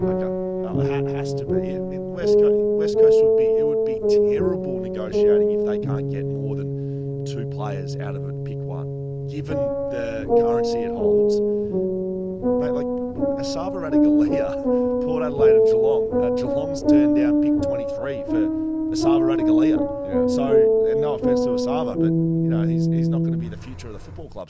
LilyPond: \new Staff \with { instrumentName = "tuba" } { \time 4/4 \tempo 4 = 82 fis4 cis4 fis4 gis4 | a4. gis8 fis4 gis4 | cis1~ | cis4 cis'4 ais4 gis4 |
fis4 b4 cis'4 d'8 cis'8 | b4 a4 b8 cis'8 d'4 | cis'4 dis'4 e'8 dis'8 cis'8 b8 | a4 b4 e2 | }